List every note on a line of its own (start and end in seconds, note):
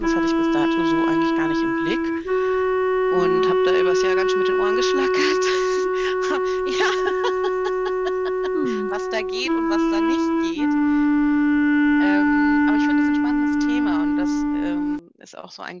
0.01 2.23 E4
2.24 9.44 F#4
9.44 10.54 E4
10.54 14.98 D4